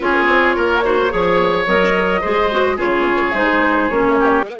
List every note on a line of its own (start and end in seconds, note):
0.00 0.27 C#4
0.00 0.82 F4
0.00 0.55 G#4
0.00 1.67 C#5
0.27 0.55 C4
0.55 1.12 A#3
0.55 0.83 A#4
0.83 1.09 F#4
0.83 1.12 C5
1.09 1.66 F3
1.09 1.65 G#4
1.09 2.20 C#5
1.66 2.21 F#3
1.66 2.22 A#4
1.66 2.78 D#5
2.20 2.79 G#3
2.20 2.50 G#4
2.20 2.76 C5
2.51 2.77 F#4
2.76 3.33 C#3
2.76 3.32 F4
2.76 4.15 G#4
2.76 3.34 C#5
3.33 3.89 G#3
3.33 3.90 D#4
3.33 3.89 C5
3.89 4.43 A#3
3.89 4.43 C#4
3.89 4.43 C#5
4.19 4.43 G4